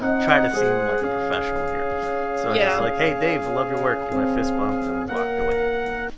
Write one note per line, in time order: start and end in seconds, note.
0.00 0.51 C4
0.00 0.51 D#4
0.00 0.54 D#5
0.00 1.03 F#5
0.53 1.00 G#3
0.53 5.08 G#4
0.53 1.05 C5
1.00 4.05 C#4
1.00 6.10 C#5
1.00 5.07 F5
4.11 5.08 C4
5.07 6.10 A#3
5.07 6.10 A#4
5.07 6.09 F#5